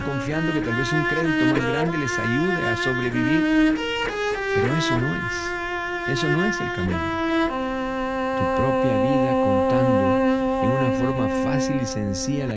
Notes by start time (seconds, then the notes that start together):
0.00 C#4
0.32 D#4
0.64 F4
1.24 D#4
1.58 A#3
1.86 F4
3.12 D#4
3.76 A#4
4.08 G#4
4.34 G4
4.68 E4
4.99 F4
6.91 E4
7.49 C4